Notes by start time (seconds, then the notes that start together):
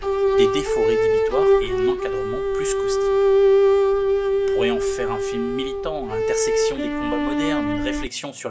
0.02 G4
0.65 A4
1.30 G4
1.66 F#4
1.98 G4
6.09 A4
6.76 D4